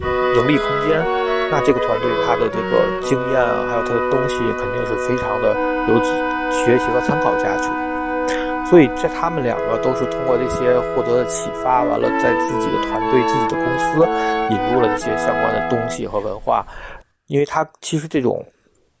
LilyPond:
<<
  \new Staff \with { instrumentName = "flute" } { \time 4/4 \tempo 4 = 120 dis''4 e''4 fis''8 e''8 dis''4 | cis''2 dis''2~ | dis''2. fis''4~ | fis''1~ |
fis''2. e''4~ | e''1 | a''4 b''8. a''4~ a''16 gis''4 | fis''2 e''2 | }
  \new Staff \with { instrumentName = "oboe" } { \time 4/4 b'2 cis''4. b'8~ | b'4 ais'4 b'2~ | b'1~ | b'1~ |
b'1~ | b'1 | a'4 b'4 cis''4 gis'4 | cis''4 b'8 a'8 gis'2 | }
  \new Staff \with { instrumentName = "clarinet" } { \time 4/4 fis'4 gis'4 fis'4. gis'16 a'16 | gis'4 fis'2.~ | fis'2. dis'4~ | dis'1~ |
dis'2. gis'4~ | gis'1 | e'1~ | e'4 dis'4 b2 | }
  \new Staff \with { instrumentName = "bassoon" } { \time 4/4 b4 gis4 ais4 b4 | e4 fis4 b,2~ | b,2. b4~ | b1~ |
b2. e4~ | e2. e'8 d'8 | cis'8 b8 a8 gis8 a4 e4 | a4 b4 e2 | }
>>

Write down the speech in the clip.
盈利空间，那这个团队它的这个经验啊，还有它的东西，肯定是非常的有学习和参考价值。所以，在他们两个都是通过这些获得的启发，完了在自己的团队、自己的公司引入了这些相关的东西和文化。因为他其实这种